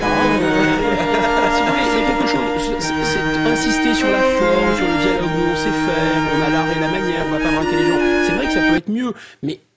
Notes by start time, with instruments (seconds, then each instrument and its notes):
0.00 cello G#3, viola D#4, violin B4 G#5
0.40 cello D#3, violin A#4 F#5
0.80 cello A#3, viola D4, violin F5
2.82 cello D#3, viola D#4, violin G5
3.61 cello D#4
3.99 cello C4, violin C5
4.38 cello G#3, violin F5
4.78 cello A#3, viola D4, violin A#4
5.17 cello D#3, viola D#4, violin G5
7.24 cello D#4
7.39 violin G#5
7.58 cello D4, viola F4, violin A#5
7.99 violin G#5
8.41 cello D#4, viola D#4, violin G5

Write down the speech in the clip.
Là, si vous voulez, il y a quelque chose. C'est insister sur la forme, sur le dialogue. Nous, on sait faire, on a l'art et la manière, on va pas braquer les gens. C'est vrai que ça peut être mieux, mais